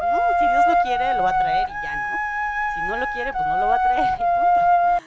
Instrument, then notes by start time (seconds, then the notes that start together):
flute
0.00 F5
0.83 F#5
1.69 G#5
3.32 F#5
4.17 F5